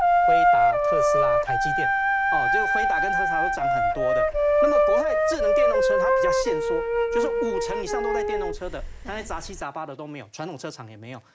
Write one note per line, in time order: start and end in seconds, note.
0.00 0.71 F5
0.72 1.43 D5
1.46 3.57 G5
3.57 3.93 F5
3.94 4.30 D#5
4.33 4.99 D5
4.99 5.35 D#5
5.37 5.72 D5
5.72 6.44 C5
6.44 7.85 A#4
7.85 8.56 G#4